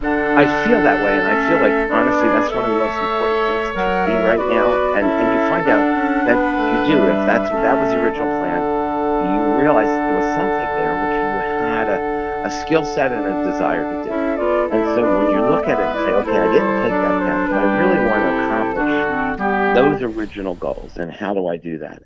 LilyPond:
<<
  \new Staff \with { instrumentName = "flute" } { \time 4/4 \tempo 4 = 96 fis''2 e''4 d''4 | e''2 fis''8 e''8 d''4 | e''4 fis''2 e''4~ | e''4 fis''2.~ |
fis''1~ | fis''2~ fis''8 e''8 d''8 e''16 d''16~ | d''4 e''8 d''8 c''4 d''8 c''8 | b'4 a'2 g'4 | }
  \new Staff \with { instrumentName = "oboe" } { \time 4/4 a'2.~ a'8 gis'8 | cis''2. b'4 | a'2 b'2 | a'1~ |
a'1~ | a'1~ | a'4 b'4 a'2 | g'2 fis'4 g'4 | }
  \new Staff \with { instrumentName = "clarinet" } { \time 4/4 d'2 cis'4 d'4 | a'2 ais'4 fis'4 | e'4 d'2. | cis'4 d'2.~ |
d'1~ | d'2~ d'8 e'8 f'8 e'8 | d'8 c'8 b8 e'16 b16 e'4 d'4~ | d'4 e'4 d'8 c'8 b4 | }
  \new Staff \with { instrumentName = "bassoon" } { \time 4/4 d2 a4 b4 | a2 fis4 b4 | cis'4 d'8 cis'8 b8 a8 g4 | a4 d2.~ |
d1~ | d4 d'4. cis'8 b8 a8 | b8 a8 gis4 a8 g8 fis4 | g4 c4 d4 g4 | }
>>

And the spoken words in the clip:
I feel that way, and I feel like honestly, that's one of the most important things to me right now. And and you find out that you do if that's that was the original plan. You realize there was something there which you had a, a skill set and a desire to do. And so when you look at it and say, okay, I didn't take that path, but I really want to accomplish those original goals and how do I do that?